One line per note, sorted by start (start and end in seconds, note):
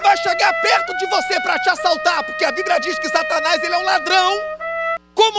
0.00 0.86 E5
0.86 1.73 F#5
1.75 4.58 D#5
4.59 4.97 E5